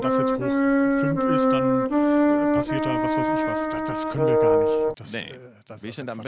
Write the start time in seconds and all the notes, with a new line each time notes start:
0.00 C4
0.39 C#4
1.15 C4
1.89 D4
2.66 D#4
4.15 D#3